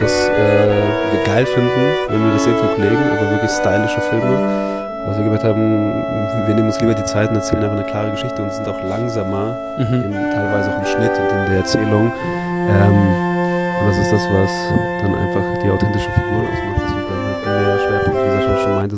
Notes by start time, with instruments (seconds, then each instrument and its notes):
0.00 double bass B3, horn D4, violin F#4, clarinet B4
0.33 violin G#4
0.68 horn E4, violin A#4, clarinet C#5
1.39 horn F#4, violin B4, clarinet D5
2.06 horn E4, violin A4, clarinet E5
2.13 double bass C#4
2.77 double bass D4, horn D4, clarinet F#5
3.51 double bass B3, violin B4
4.18 double bass G3, clarinet E5
4.86 double bass A3, horn C#4, violin A4
10.09 double bass D4, horn D4, clarinet F#5
10.45 double bass C4
10.81 double bass B3, violin G4, clarinet G5
11.50 double bass C4, horn E4, violin C5
12.17 double bass F3, horn F4, clarinet A5
16.05 double bass F4
16.42 double bass E4
16.72 double bass D4, violin D5
17.08 double bass C4
17.42 double bass B3, horn G4, clarinet G5
18.10 double bass C4, violin C5, clarinet E5
18.47 violin B4